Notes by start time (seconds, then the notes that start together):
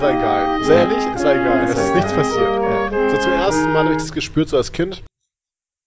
0.00 A#3 D#4 G4 D#5
0.59 G#3 C4 G#4
1.15 C#4 F4 G#4
1.48 C4
1.73 A#3 G4 C#5
2.02 G#3 G#4 D#5
2.08 C4
2.29 G3 A#3 A#4
2.62 C#5
2.89 G#3 C4 G#4 C5
3.17 C#4
3.47 D#3 D#4 A#4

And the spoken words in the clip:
war egal. Sehr Ja. ehrlich, es war egal. Es Es, war ist egal. nichts passiert. Ja. So zum ersten Mal habe ich das gespürt, so als Kind.